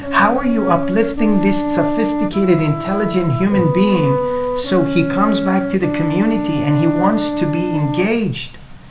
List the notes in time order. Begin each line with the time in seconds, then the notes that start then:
0.00 C#4
1.15 D4
2.31 E4
3.49 B3
4.63 C#4
5.80 D4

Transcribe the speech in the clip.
How are you uplifting this sophisticated, intelligent human being so he comes back to the community and he wants to be engaged